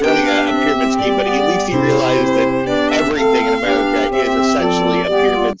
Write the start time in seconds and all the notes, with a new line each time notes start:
0.00 B3 D4 G4 G5
0.25 F5
0.46 C4 E5
0.74 C4
0.98 G3 D5
1.21 B3
1.69 C3 E4 C5
2.18 C4
2.64 B3 D4 D5
2.89 E5
3.12 A3 C4 A4 F5
3.62 B3 D4 G4
4.10 C4 E5
4.58 F3 A4 D5
5.06 G3 B3 G4
5.29 F4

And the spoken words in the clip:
running a, a pyramid scheme, but he at least he realized that everything in America is essentially a pyramid